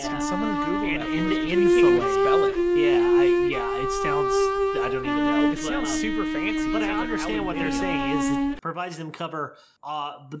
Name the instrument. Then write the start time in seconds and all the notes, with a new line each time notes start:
viola
0.03 D4
0.99 D#4
1.51 F4
2.00 G4
2.55 F4
3.52 G4
5.04 D4
5.56 D#4
7.53 C#4